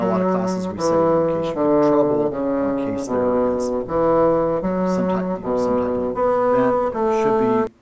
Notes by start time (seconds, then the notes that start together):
0.00 F#3
0.77 E3
1.54 D3
2.30 C#3
3.06 B2
3.87 E3
4.61 F#3
5.42 B2
6.14 B3
6.93 A3